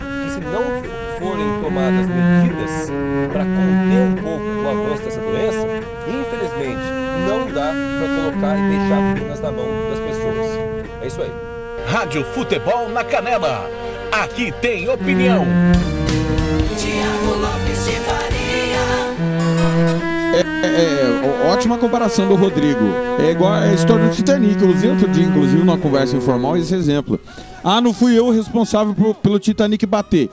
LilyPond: \new Staff \with { instrumentName = "cello" } { \time 4/4 \tempo 4 = 72 cis'8 b8 ais8 gis8 fis8 f8 dis8 cis8 | fis4 gis4 a4 ais4 | c'4 cis'4 g4 a4~ | a4 ais2.~ |
ais2 fis8 f8 dis4 | gis4 ais4 b4 e4 | e'8 dis'8 cis'8 b8 ais4 b4 | e4 fis2 b,4 | }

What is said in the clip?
que se não forem tomadas medidas para conter um pouco o avanço dessa doença, infelizmente não dá para colocar e deixar apenas na mão das pessoas. É isso aí. Rádio Futebol na Canela. Aqui tem opinião. Tiago Lopes de Faria. É, é, ótima comparação do Rodrigo. É igual a história do Titanic. Eu usei outro dia, inclusive, numa conversa informal, esse exemplo. Ah, não fui eu responsável por, pelo Titanic bater.